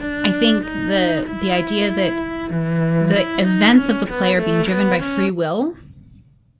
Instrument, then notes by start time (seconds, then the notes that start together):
cello
0.00 D4
0.62 D#4
1.26 E4
2.50 E3
3.14 E4
3.43 D#4
3.75 C#4
4.09 B3
4.36 A3
4.68 B3
4.99 C#4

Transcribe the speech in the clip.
I think the the idea that the events of the play are being driven by free will